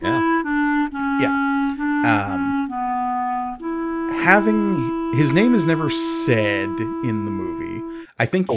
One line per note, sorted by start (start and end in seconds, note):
0.01 0.43 E4
0.43 0.88 D4
0.91 1.76 C#4
1.76 2.21 D4
2.26 2.67 C#4
2.67 3.57 B3
3.59 8.06 E4